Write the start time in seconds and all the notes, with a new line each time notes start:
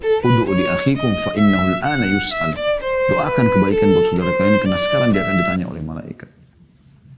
0.02 A4
0.22 B4
0.46 C#5
0.95 D#5
1.36 E5
1.84 F#5
2.30 E5
2.56 D5
2.81 C5
3.24 B4
3.70 A4
4.21 C5
4.65 D5
5.13 E5